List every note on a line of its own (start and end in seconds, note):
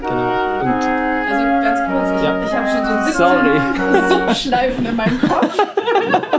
0.00 0.64 D#4
0.00 0.63 F#4
0.00 0.64 A#4
0.00 1.25 F#5
0.63 1.26 C4
0.63 1.26 D#4
0.63 1.88 G#4
1.26 1.86 C#4
1.26 2.51 C#4
1.26 1.87 F5
1.86 2.49 F#3
1.86 2.50 A#4
1.86 3.11 D#5
2.50 3.13 G#3
2.50 3.11 C4
2.50 2.82 G#4
2.82 3.12 F#4
3.11 3.75 C#3
3.11 4.36 C#4
3.11 3.75 F4
3.11 3.74 C#5
3.75 4.38 F#3
3.75 4.39 F#4
3.75 4.39 A#4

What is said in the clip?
Genau. Und also ganz kurz, ich, ja. ich habe schon so 17 Sorry. Subschleifen in meinem Kopf.